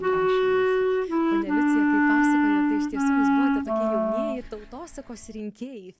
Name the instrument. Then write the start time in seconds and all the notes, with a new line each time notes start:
clarinet
0.00 F#4
1.07 E4
1.46 D4
2.91 C#4
3.64 A3